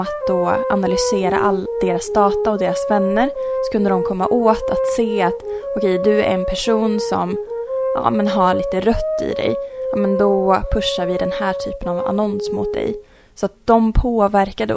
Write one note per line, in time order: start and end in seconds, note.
0.04 0.21 D5
0.21 0.81 C5
0.81 1.20 B4
1.20 1.61 G4
1.64 2.04 A#4
2.04 2.53 G#4
2.53 3.34 C#5
3.34 3.74 C5
3.77 4.17 A#4
4.19 4.38 G#4
4.38 4.59 A#4
4.59 4.99 C5
4.99 5.40 A#4
5.42 5.59 G#4
5.59 6.61 C#5
6.63 6.81 C5
6.81 7.22 A#4
7.25 7.45 G#4
7.47 7.66 A#4
7.66 8.04 C5
8.04 8.86 C#5
8.88 9.29 D#5
9.29 9.69 C#5
9.69 10.60 C5
10.60 11.81 C#5
11.81 12.22 C5
12.22 13.03 G#4